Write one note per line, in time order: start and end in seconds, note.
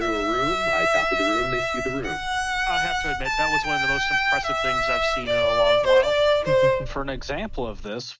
0.00 2.01 E5
2.04 3.24 F#5
3.24 3.63 A5
3.63 4.43 G5
4.43 5.23 E5
5.26 5.84 D5
5.84 6.03 C5
6.03 6.43 D5
6.45 6.85 C5